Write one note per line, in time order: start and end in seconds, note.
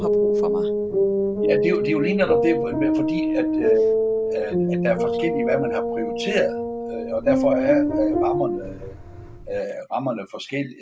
0.00 0.90 G#3
0.92 1.34 G3
1.34 2.25 G#3
2.26 2.71 A#3
2.72 3.61 D#4
3.61 4.51 A3
4.51 4.95 F3
4.95 7.21 A#3
7.25 7.66 C4
7.66 7.88 D4
7.89 8.12 D#4
8.14 8.59 F4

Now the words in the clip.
har brug for mig. Ja, det er jo, det er jo lige netop det, fordi at, øh, at der er forskellige, hvad man har prioriteret, øh, og derfor er øh, rammerne, øh, rammerne forskellige.